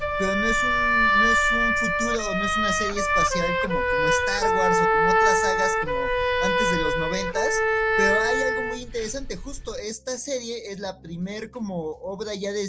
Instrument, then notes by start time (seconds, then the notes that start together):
oboe
0.00 D5
2.18 D#5
2.95 D5
3.30 C5
3.69 B4
4.40 A4
5.86 B4
7.34 A4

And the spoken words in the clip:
pero no es un, no es un futuro, no es una serie espacial como, como Star Wars o como otras sagas como antes de los noventas. Pero hay algo muy interesante, justo esta serie es la primer como obra ya de